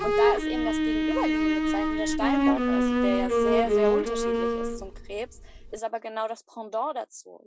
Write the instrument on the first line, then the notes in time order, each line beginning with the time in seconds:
viola
0.00 G#4
0.37 D#4
2.19 C#4
2.56 B3
3.30 A#3
3.66 G#3
4.05 A#3